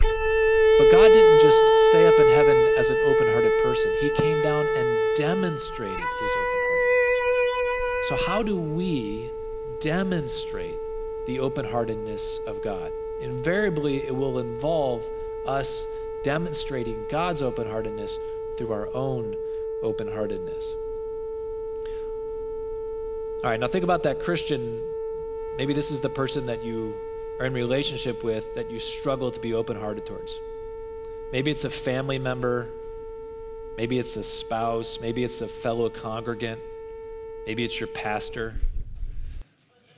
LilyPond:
\new Staff \with { instrumentName = "violin" } { \time 4/4 \tempo 4 = 50 a'1~ | a'4 b'2 a'4~ | a'1~ | a'1~ |
a'1~ | a'1~ | a'1~ | a'1 | }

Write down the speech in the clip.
But God didn't just stay up in heaven as an open hearted person, He came down and demonstrated His open heartedness. So, how do we demonstrate the open heartedness of God? Invariably, it will involve us demonstrating God's open heartedness through our own open heartedness. All right, now think about that Christian. Maybe this is the person that you are in relationship with that you struggle to be open hearted towards. Maybe it's a family member. Maybe it's a spouse. Maybe it's a fellow congregant. Maybe it's your pastor.